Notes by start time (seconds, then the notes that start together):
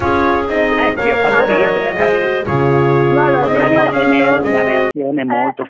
0.00 C#4 F4 G#4 C#5
0.48 C4 D#4 D#5
0.96 A#3 A#4 C#5 F5
1.26 G#3
1.48 F#3 D#5
1.96 G#3 G#4 C5
2.21 F#4
2.45 C#3 F4 G#4 C#5
3.43 C4 D#4 D#5
3.91 C#4 F5
4.43 G#3 C4 D#5
4.66 F#4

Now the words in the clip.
Eh, vi ho fatto allora, ridere. mio eh. marito... No, allora, mio Potremmo marito... una reazione molto Eh.